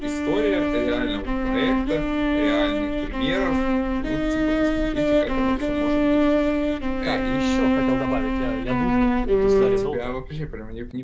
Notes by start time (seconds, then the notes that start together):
0.00 D4
1.25 C4
1.86 D4
3.11 C4
4.04 D#4
4.95 D4
5.27 C4
5.60 D4
6.80 C4
8.67 B3
9.27 G3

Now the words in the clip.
история реального проекта, реальных примеров, вот, типа, смотрите, как оно все может быть. Да, э, еще хотел добавить, я, я нудный, эта история тебя долгая. вообще прям не, не